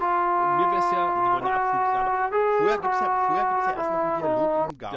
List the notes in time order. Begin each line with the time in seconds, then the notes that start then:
0.00 F4
1.42 F#4
2.31 G#4
2.82 F#4
3.76 E4
4.21 D#4